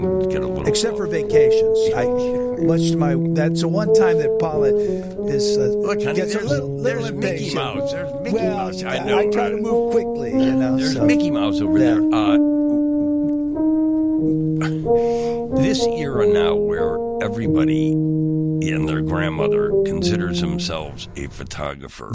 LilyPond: \new Staff \with { instrumentName = "tuba" } { \time 4/4 \tempo 4 = 93 fis4 gis4 a4 b4 | e2 a4 gis8 fis8 | gis2 cis2 | cis'4 fis4 gis4 ais4 |
c'4 d'4 dis'4 d'4~ | d'4 dis'4 dis4 ais4 | c'8 ais8 gis4 ais4 dis4~ | dis2 gis8 g8 f4 | }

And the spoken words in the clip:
get a little except for vacations. I much to my that's the one time that Paula is uh, Look, honey, gets a little, little there's Mickey. Mouse. There's Mickey well, Mouse. I know. I try to move quickly. You know, There's so- Mickey Mouse over Yeah. there. Uh, this era now where everybody and their grandmother considers themselves a photographer.